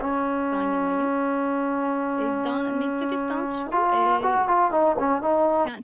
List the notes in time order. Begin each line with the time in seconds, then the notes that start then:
0.00 C#4
3.71 F4
4.22 F#4
4.47 F4
4.71 D#4
4.99 C#4
5.21 D#4